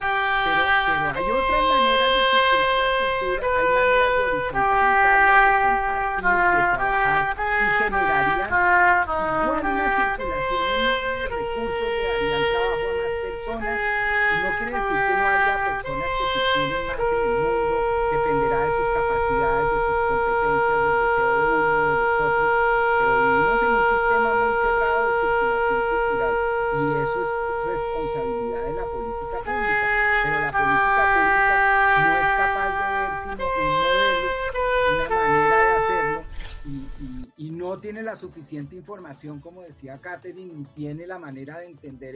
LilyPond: \new Staff \with { instrumentName = "oboe" } { \time 4/4 \tempo 4 = 53 g'4 c''2 b'4 | g'4. f'8 g'8 gis'8 g'8 f'8 | dis'8 g'8 c''4 ais'2 | gis'4 g'4 c''4 ais'4~ |
ais'1~ | ais'1~ | ais'2 gis'4 g'4~ | g'4. c''4 b'8 a'4 | }